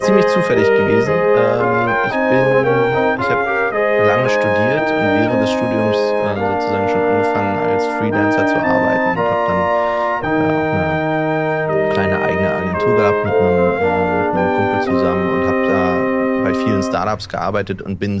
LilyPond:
<<
  \new Staff \with { instrumentName = "trumpet" } { \time 4/4 \tempo 4 = 113 dis''2. f''8 g''8 | gis''4 g''4 f''4 dis''4 | gis''4 g''4 gis''2 | f''2.~ f''16 g''8.~ |
g''16 a''4 ais''2 g''8.~ | g''2 dis''2 | c''4 f''2 g''4 | dis''1 | }
  \new Staff \with { instrumentName = "horn" } { \time 4/4 c''4 ais'4 c''4 gis'8 ais'8 | c''4 ais'4 gis'8 ais'8 c''4~ | c''4 ais'4 c''2 | ais'1~ |
ais'16 c''4 d''2 ais'8.~ | ais'1 | gis'4 c''4 ais'8 gis'8 g'4~ | g'1 | }
  \new Staff \with { instrumentName = "trombone" } { \time 4/4 gis'4 ais'4 gis'4 f'4 | dis'8. c'16 cis'8 dis'8 f'8 g'8 gis'4 | dis'1 | d'2.~ d'16 dis'8.~ |
dis'4~ dis'16 f'2 dis'8.~ | dis'1~ | dis'4. c'8 d'2 | c'1 | }
  \new Staff \with { instrumentName = "tuba" } { \time 4/4 gis4 g4 gis4 cis'4 | c'8 gis8 ais8 c'8 cis'4 gis4~ | gis4 dis'8 d'8 c'4 gis4 | ais2.~ ais16 dis'8 d'16~ |
d'16 c'4 ais2 dis8.~ | dis2 g2 | gis4 a4 ais4 b4 | c'1 | }
>>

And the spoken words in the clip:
ziemlich zufällig gewesen. Ähm, ich bin, ich habe lange studiert und während des Studiums äh, sozusagen schon angefangen als Freelancer zu arbeiten und habe dann äh, auch eine kleine eigene Agentur gehabt mit einem äh, mit einem Kumpel zusammen und habe da bei vielen Startups gearbeitet und bin